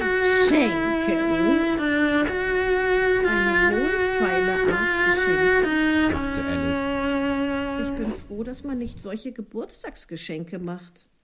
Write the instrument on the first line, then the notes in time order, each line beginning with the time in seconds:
cello
0.00 F#4
0.49 E4
1.78 D4
2.28 F#4
3.24 F4
3.72 F#4
4.71 F4
5.16 F#4
5.63 D#4
6.12 C#4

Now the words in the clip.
schenken. Eine wohlfeile Art Geschenke, dachte Alice. Ich bin froh, dass man nicht solche Geburtstagsgeschenke macht.